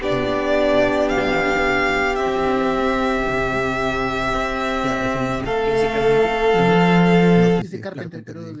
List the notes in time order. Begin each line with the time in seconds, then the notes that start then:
0.00 B3 D4 G4 D5
1.08 F5
2.15 C4 E5
3.26 C3
4.33 C4
5.45 A3 A4 F5
6.53 F3